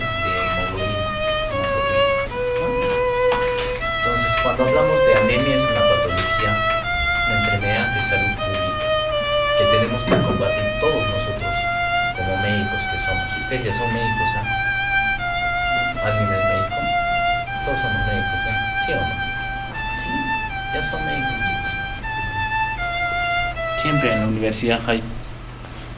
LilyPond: \new Staff \with { instrumentName = "violin" } { \time 4/4 \tempo 4 = 79 e''4 dis''4 cis''4 b'4~ | b'4 e''4 c''4 d''4 | e''4 f''4 g''4 dis''4 | d''4 dis''2 f''4 |
g''2 a''4 g''4 | f''4 e''4 f''4 g''4~ | g''2 a''4 g''4~ | g''4 a''4 f''4 e''4 | }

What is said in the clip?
de hemoglobina entonces, cuando hablamos de anemia es una patología, una enfermedad de salud pública que tenemos que combatir todos nosotros como médicos que somos. Ustedes ya son médicos, ¿ah? ¿Alguien es médico? Todos somos médicos, ¿eh? ¿Sí o no? Sí, ya son médicos, chicos. Siempre en la universidad hay